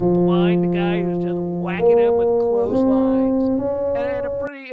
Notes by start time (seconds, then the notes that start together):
0.00 F3
1.78 A#3
2.70 C4
3.58 C#4